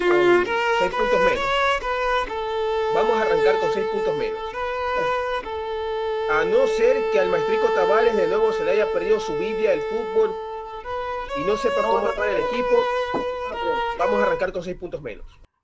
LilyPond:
\new Staff \with { instrumentName = "violin" } { \time 4/4 \tempo 4 = 133 f'4 ais'4 b'4 cis''4 | b'4 a'2.~ | a'2 b'2 | a'1~ |
a'1~ | a'1 | b'4 cis''2 b'4~ | b'2 ais'4 b'4 | }